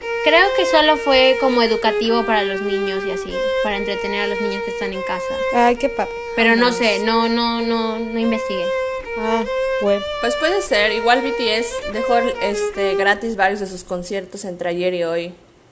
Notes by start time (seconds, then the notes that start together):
0.01 A#4
0.42 C5
0.82 A#4
1.83 G#4
2.06 G4
3.30 C5
3.69 A#4
4.92 C5
5.74 A#4
8.20 C5
9.04 A#4
9.44 C5
9.85 D5
10.68 A#4
11.70 C5
11.81 D5
11.94 C5
12.34 A#4
12.52 G#4
12.74 G4